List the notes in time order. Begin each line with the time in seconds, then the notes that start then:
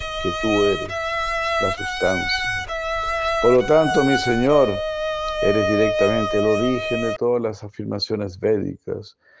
0.00 D#5
0.89 E5
1.77 F#5
2.68 E5
3.59 F#5
4.49 D#5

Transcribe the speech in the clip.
que tú eres la sustancia. Por lo tanto, mi Señor, eres directamente el origen de todas las afirmaciones védicas